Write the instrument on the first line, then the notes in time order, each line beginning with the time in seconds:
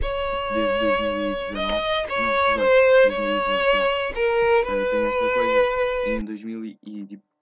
violin
0.01 C#5
1.54 D#5
2.09 C#5
2.58 C5
3.09 C#5
4.15 A#4
4.64 B4